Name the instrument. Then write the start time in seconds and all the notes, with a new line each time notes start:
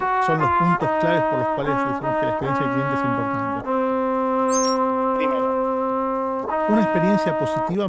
trombone
0.00 F#4
0.39 F4
0.81 D#4
1.65 C#4
2.02 D#4
2.44 C#4
3.64 C4
6.50 D#4